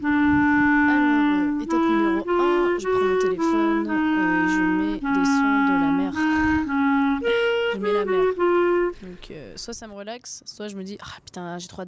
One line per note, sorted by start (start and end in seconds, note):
0.00 1.65 D4
1.65 2.21 E4
2.24 2.80 F4
2.81 3.34 F#4
3.34 3.85 E4
3.85 4.96 D#4
5.01 6.11 C#4
6.11 6.65 D#4
6.65 7.20 C#4
7.21 7.76 A#4
7.80 8.04 G#4
8.04 8.32 F#4
8.36 8.92 F4